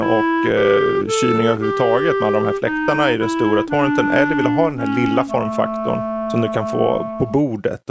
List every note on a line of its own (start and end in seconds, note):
0.00 0.53 E4
0.53 1.05 G4
1.05 1.57 A4
1.59 2.62 G4
2.62 3.15 D#4
3.17 3.67 E4
3.67 4.72 D4
4.74 5.26 C#4
5.26 7.37 A3